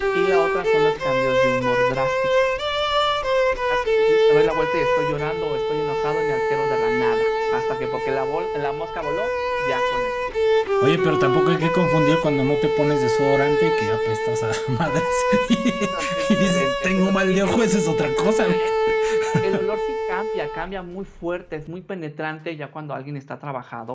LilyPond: \new Staff \with { instrumentName = "violin" } { \time 4/4 \tempo 4 = 93 g'4 a'8 c''4 b'8 c''4 | d''4 c''8 b'8 a'4 b'4 | a'1~ | a'2 b'2 |
a'8 g'8 fis'4 b'4 a'4~ | a'2. b'4 | cis''2. a'4~ | a'1 | }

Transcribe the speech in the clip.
Y la otra son los cambios de humor drásticos. Estás feliz, me doy la vuelta y estoy llorando o estoy enojado y me altero de la nada. Hasta que porque la, la mosca voló, ya con eso. Oye, pero tampoco hay que confundir cuando no te pones desodorante que apestas a madres y, dices, tengo mal de ojo, esa es otra cosa. El olor sí cambia, cambia muy fuerte, es muy penetrante ya cuando alguien está trabajado